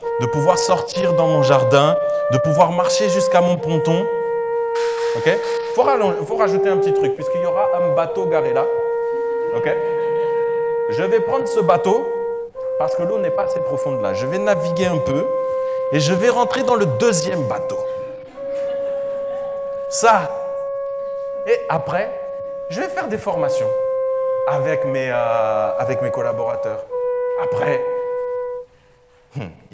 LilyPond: \new Staff \with { instrumentName = "horn" } { \time 4/4 \tempo 4 = 67 ais'4 c''4 d''4 c''4 | ais'2~ ais'8 gis'8 g'4 | c''4 ais'2.~ | ais'2 c''2~ |
c''1~ | c''8 cis''2.~ cis''8~ | cis''2 c''2 | cis''2 b'2 | }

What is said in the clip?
de pouvoir sortir dans mon jardin, de pouvoir marcher jusqu'à mon ponton. Il faut, rajouter un petit truc, puisqu'il y aura un bateau garé là. Je vais prendre ce bateau, parce que l'eau n'est pas assez profonde là. Je vais naviguer un peu, et je vais rentrer dans le deuxième bateau. Ça. Et après, je vais faire des formations avec mes, euh, avec mes collaborateurs. Après, Hmm. Il